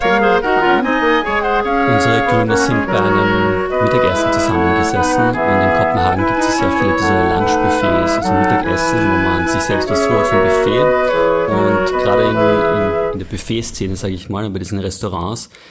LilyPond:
<<
  \new Staff \with { instrumentName = "flute" } { \time 4/4 \tempo 4 = 146 f''4 fis''4 gis''4. fis''8 | f''2 cis''2~ | cis''4 dis''4 e''4 fis''4~ | fis''4 e''4. fis''8 gis''4~ |
gis''4 fis''2 e''4 | fis''4 gis''2. | e''2 dis''4 cis''4~ | cis''4 dis''4 e''2 | }
  \new Staff \with { instrumentName = "oboe" } { \time 4/4 cis''8 c''8 ais'4 dis''4 cis''8 c''8 | cis''2 fis'8 gis'8 ais'4~ | ais'4 b'2 cis''4 | b'8 fis'8 gis'4. a'8 b'4 |
cis''2 b'2 | a'4 b'2. | cis''2 b'2 | ais'4 b'2. | }
  \new Staff \with { instrumentName = "clarinet" } { \time 4/4 ais'8 gis'8 fis'8 f'8 dis'4 gis'4~ | gis'2 cis'4 fis'4~ | fis'2 e'2 | dis'4 b2 e'4~ |
e'2 dis'4 e'4 | dis'4 e'2~ e'8 fis'8 | gis'4 fis'2 gis'4 | fis'2 gis'2 | }
  \new Staff \with { instrumentName = "bassoon" } { \time 4/4 ais4 dis'8 cis'8 c'8 ais8 gis4 | cis'4. b8 ais8 gis8 fis4~ | fis4 b4 gis4 a4 | b4 e2 e'8 dis'8 |
cis'8 b8 a2 gis4 | fis4 e2 e'8 dis'8 | cis'8 b8 ais4 b4 e4 | fis4 b4 e2 | }
>>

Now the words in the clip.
Dänemark war? Unsere Gründer sind bei einem Mittagessen zusammengesessen und in Kopenhagen gibt es sehr viele diese Lunchbuffets, also Mittagessen, wo man sich selbst was holt vom Buffet. Und gerade in, in, in der Buffet-Szene, sage ich mal, bei diesen Restaurants,